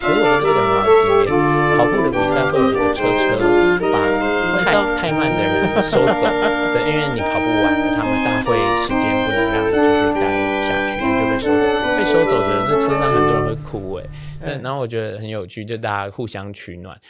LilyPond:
<<
  \new Staff \with { instrumentName = "oboe" } { \time 4/4 \tempo 4 = 142 f''4 e''2 d''4~ | d''4 g''8 f''8 dis''8 d''8 g''4 | f''4 dis''8 f''2~ f''8 | g''2 f''2~ |
f''4 g''2 gis''4 | ais''4 g''2 fis''4 | g''2. fis''4~ | fis''4 e''4. d''4. | }
  \new Staff \with { instrumentName = "viola" } { \time 4/4 e''8 d''4. cis''4 a'4~ | a'4 g'2 c''4 | f'4 ais'4 c''4 ais'4~ | ais'1~ |
ais'2. c''4 | d''4 c''4 ais'8 a'4. | b'2 c''4 a'4 | b'2 a'2 | }
  \new Staff \with { instrumentName = "saxophone" } { \time 4/4 f'8 a'8 ais'4 a'8 g'8 f'4~ | f'8 e'8 d'4 c'8 d'8 dis'4 | d'4 dis'2 d'4 | dis'2 d'2~ |
d'4 dis'2. | f'4 dis'4 e'4 d'4~ | d'2 e'4 d'4~ | d'2 cis'4 fis'4 | }
  \new Staff \with { instrumentName = "tuba" } { \time 4/4 d'4 g4 a4 d4 | d'8 c'8 b4 c'8 ais8 gis8 g8 | gis8 f8 g4 gis8 f8 ais4 | dis8 f8 g8 dis8 ais2~ |
ais4 dis'4 d'4 c'4 | ais4 c'4 cis'4 d'4 | g2 c'4 d'8 cis'8 | b8 a8 g4 a4 d4 | }
>>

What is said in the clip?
可是我觉得那是个很好的经验。跑步的比赛会有一个车车把。太太慢的人收走，对，因为你跑不完了，他们大会时间不能让你继续待下去，人就被收走。被收走的人，那车上很多人会哭诶，嗯，然后我觉得很有趣，就大家互相取暖。